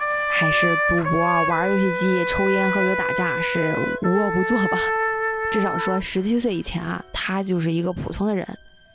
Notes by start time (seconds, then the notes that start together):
0.00 D5
1.04 C#5
1.50 B4
4.03 A4